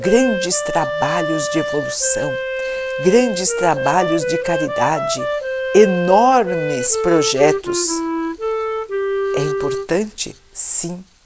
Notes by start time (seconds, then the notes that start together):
0.00 C5
0.50 D5
2.00 C5
3.46 A#4
3.73 C5
3.97 D5
4.19 B4
4.43 C5
4.67 D5
4.94 E5
5.17 D5
5.41 C5
6.43 B4
6.89 A4
7.35 G4
7.63 F4
7.85 E4
8.37 A4
8.88 G4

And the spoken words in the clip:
grandes trabalhos de evolução, grandes trabalhos de caridade, enormes projetos. É importante? Sim,